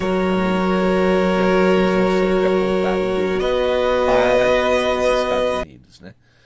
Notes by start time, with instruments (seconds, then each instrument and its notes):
0.00 cello F#3, viola F#4, violin A#4 C#5
3.38 cello B3, violin B4 D#5